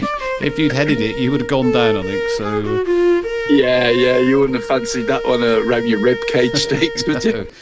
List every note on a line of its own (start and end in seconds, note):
0.02 0.20 D5
0.20 0.40 C5
0.40 1.61 A#4
1.61 2.02 A4
2.02 2.42 A#4
2.43 2.63 G#4
2.65 2.85 F#4
2.85 3.23 F4
3.23 3.62 A#4
3.62 4.43 C5
4.48 7.50 A#4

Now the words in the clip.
if you'd headed it, you would have gone down. I think so. Yeah, yeah, you wouldn't have fancied that one around your rib cage steaks, would you?